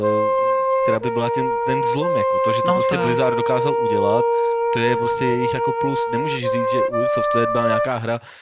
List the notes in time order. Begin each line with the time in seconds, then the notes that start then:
0.00 C5
1.00 A#4
1.99 C5
2.95 A#4
6.41 C5
6.90 D5